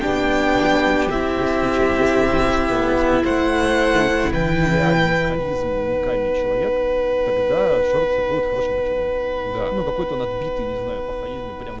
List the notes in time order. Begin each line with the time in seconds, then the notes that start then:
0.00 B3 D4 G4 G5
1.10 C4 E4 E5
2.69 B3
3.23 A3 C5 F#5
4.32 E3 B4 G5
5.36 B3 D#4 F#5